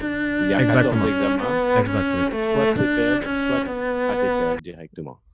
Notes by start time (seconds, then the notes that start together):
0.00 D4
0.93 C#4
1.39 B3
1.86 C#4
2.31 A3
2.76 D4
3.24 C#4
3.66 B3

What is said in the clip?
Il y a 14 Exactement. examens, Exact, oui. soit CPL, soit ATPL directement.